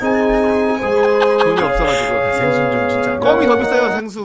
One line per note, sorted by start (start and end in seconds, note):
0.00 0.81 C4
0.00 0.80 D#4
0.00 0.77 G#4
0.00 1.59 G#5
0.77 1.60 G#3
0.77 3.19 G#4
0.77 1.57 C5
1.59 2.40 C#4
1.59 4.00 C#5
1.59 3.19 F5
2.40 3.20 B3
3.19 4.00 A#3
3.19 3.59 C#4
3.19 4.00 F#5
3.61 4.00 D#4